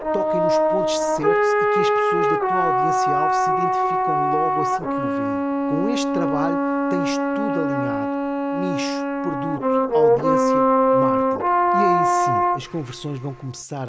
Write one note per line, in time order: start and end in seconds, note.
0.00 1.20 D#4
1.22 2.41 G#4
2.41 4.81 F#4
4.83 9.60 C#4
9.60 9.88 C4
9.88 10.18 A#3
10.19 11.39 C4
11.41 12.61 F4